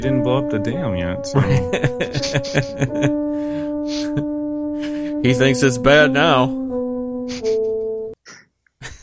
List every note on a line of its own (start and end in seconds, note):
0.01 0.70 D4
0.70 1.43 C#4
1.43 2.15 B3
2.16 2.88 C#4
2.88 5.23 D4
5.24 5.96 B3
5.98 6.69 C4
6.69 7.41 B3
7.41 8.13 A3